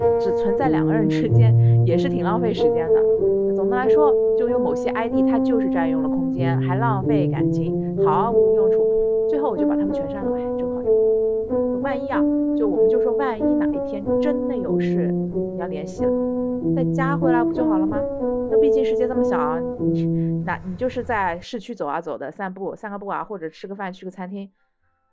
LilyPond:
\new Staff \with { instrumentName = "tuba" } { \time 4/4 \tempo 4 = 94 ais4 dis4 ais,4 f4 | ais8 a8 g4 a4 b4 | c'2 c4 d8 e8 | f8 g8 a2 d'8 cis'8 |
b4 a4 b8 cis'8 d'4 | a4 d'8 cis'8 b4 f4 | fis4 b4 e4 e'8 dis'8 | cis'8 b8 a4 b4 e4 | }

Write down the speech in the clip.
只存在两个人之间，也是挺浪费时间的。总的来说，就有某些 ID，它就是占用了空间，还浪费感情，毫无用处。最后我就把他们全删了。哎，真好真好。万一啊，就我们就说万一哪一天真的有事，你要联系了，再加回来不就好了吗？那毕竟世界这么小，你那你就是在市区走啊走的，散步散个步啊，或者吃个饭去个餐厅，